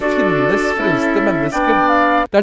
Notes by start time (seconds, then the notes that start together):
0.00 D4 F#4 A4 D5
0.75 C#4 E4 E5
1.51 B3 D4 D5 G5
1.87 F5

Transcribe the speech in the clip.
finnes frelste mennesker. Der